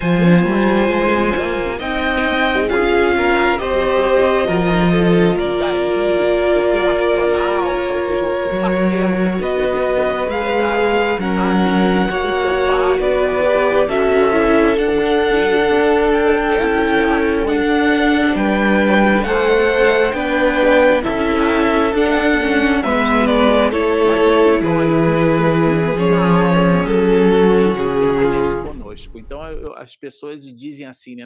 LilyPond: <<
  \new Staff \with { instrumentName = "violin" } { \time 4/4 \tempo 4 = 67 gis''2 g''4 f''4 | dis''2 d''2~ | d''8 cis''2 dis''4 f''8~ | f''8 fis''2 d''4 e''8~ |
e''8 fis''4. g''4. fis''8~ | fis''8 g''4 fis''4 g''4 e''8~ | e''8 fis''4 e''8 d''8 cis''4 b'8~ | b'4 cis''4 a'4 gis'4 | }
  \new Staff \with { instrumentName = "violin" } { \time 4/4 c''2 dis''4 gis'8 ais'8 | c''4 ais'8 a'8 ais'2~ | ais'2~ ais'8 b'4.~ | b'8 ais'4 cis''4 b'4 a'8~ |
a'1~ | a'8 b'4 c''4 b'4 a'8~ | a'4. b'4 a'4 gis'8~ | gis'2~ gis'8 fis'4 f'8 | }
  \new Staff \with { instrumentName = "viola" } { \time 4/4 f'2 dis'4 f'4 | g'4 f'2.~ | f'4. fis'2 gis'8~ | gis'8 cis'4 fis'4. g'8 fis'8 |
e'8 d'2 e'4 d'8~ | d'4. a'4 d'4 e'8~ | e'8 d'8 cis'8 b4 e'4.~ | e'4 cis'2. | }
  \new Staff \with { instrumentName = "cello" } { \time 4/4 f8 g8 gis8 ais8 c'4 cis'4 | c'4 f4 ais2~ | ais4. fis4 b4 gis8~ | gis8 fis4 ais4 b4 cis'8~ |
cis'8 d'2 cis'4 d'8~ | d'8 g4 a4 b4 cis'8~ | cis'8 d'4 gis4 a4 e8~ | e4 f4 fis4 cis4 | }
>>